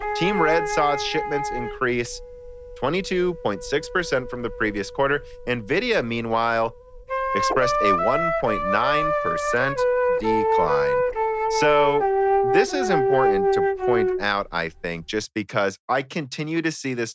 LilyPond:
\new Staff \with { instrumentName = "flute" } { \time 4/4 \tempo 4 = 135 gis'1 | b'1~ | b'1~ | b'1 |
c''4 d''4 e''4 d''4~ | d''4. cis''8 b'4 a'4 | b'4 a'2 g'4~ | g'8 fis'8 g'2 fis'4 | }